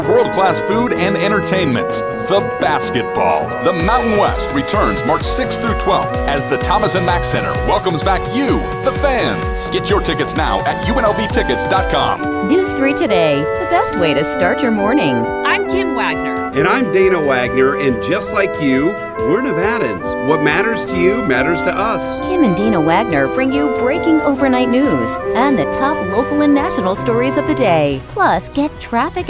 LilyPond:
<<
  \new Staff \with { instrumentName = "trumpet" } { \time 4/4 \tempo 4 = 69 b'4 e''4 cis''2 | dis''4 e''4 cis''4 dis''4~ | dis''4 cis''2. | a''4 g''4 fis''4 e''4 |
fis''4 g''8 fis''8 e''4 d''4~ | d''4 e''4 c''4 d''4 | e''8 f''8 g''2 f''4 | e''4 d''2 c''4 | }
  \new Staff \with { instrumentName = "horn" } { \time 4/4 gis'8 ais'8 b'4 cis''8 b'8 ais'4 | b'2 cis''4. b'16 ais'16 | b'4 ais'2. | cis''4 b'4 a'8 b'8 cis''4 |
d''4 g'4. a'8 b'4~ | b'2 a'4 g'4~ | g'4 c''4. b'8 a'4 | g'8 c''4. b'4 g'4 | }
  \new Staff \with { instrumentName = "trombone" } { \time 4/4 dis'4 gis'4 fis'2~ | fis'4 gis'4 fis'2~ | fis'1~ | fis'8 e'8 d'8 e'8 fis'8 g'8 a'4~ |
a'4 d'4 e'8 fis'8 g'4~ | g'4 e'2 d'4 | c'8 d'8 e'8 f'8 g'4 c'8 d'8 | e'8 f'8 g'8 d'8 g'8 f'8 e'4 | }
  \new Staff \with { instrumentName = "tuba" } { \time 4/4 gis4 e4 ais4 fis4 | b8 ais8 gis4 ais4 b4 | b,4 fis2.~ | fis4 b8 cis'8 d'4 a4 |
d'8 c'16 d'16 b4 c'4 g4~ | g4 gis4 a4 b4 | c'4. d'8 e'4 a8 b8 | c'4 g2 c4 | }
>>